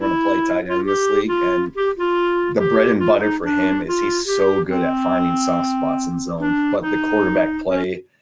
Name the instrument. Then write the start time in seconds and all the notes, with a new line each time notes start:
clarinet
0.00 E4
0.67 F4
0.84 G4
1.25 F4
1.74 G4
1.96 F4
2.56 G4
2.97 F4
3.17 D#4
3.43 D4
3.85 F4
4.24 G4
4.67 C4
6.38 D4
6.79 D#4
7.66 C#4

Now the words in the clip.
want to play tight end in this league. And the bread and butter for him is he's so good at finding soft spots in zone, but the quarterback play